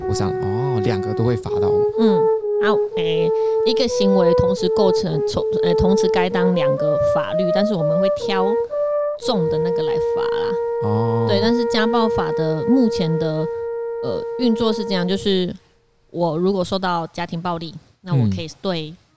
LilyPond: \new Staff \with { instrumentName = "horn" } { \time 4/4 \tempo 4 = 124 fis'2. gis'4 | a'4 gis'4 a'2 | b'4. a'4 gis'8 a'4~ | a'4 ais'8 c''8 d''4 dis''4 |
d''4 ais'4 d''4 ais'4~ | ais'1~ | ais'1~ | ais'1 | }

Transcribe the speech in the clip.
我想哦，两个都会罚到我。嗯，啊，诶，一个行为同时构成从，诶，同时该当两个法律，但是我们会挑重的那个来罚啦。哦，对，但是家暴法的目前的呃运作是这样，就是我如果受到家庭暴力，那我可以对。